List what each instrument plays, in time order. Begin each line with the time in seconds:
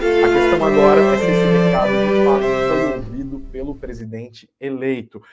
0.00 cello A3, viola F4, violin A4 F5
0.33 violin B4
0.58 cello G3, viola G4, violin C5 E5
1.17 cello F3, viola A4, violin D5
1.78 cello G3, viola G4, violin B4
2.39 cello C3, violin C5 E5